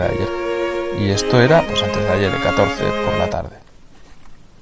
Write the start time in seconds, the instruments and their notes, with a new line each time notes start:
0.01 cello A#3, viola F4, violin A#4 C#5
1.09 cello C4, viola D#4, violin G#4 D#5
1.39 violin A#4
1.65 cello G#3, viola G#4, violin C5
2.23 cello C#4, violin C#5 F5
2.75 cello G#3, violin C5 D#5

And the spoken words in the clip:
de ayer. Y esto era, pues antes de ayer, el 14 por la tarde.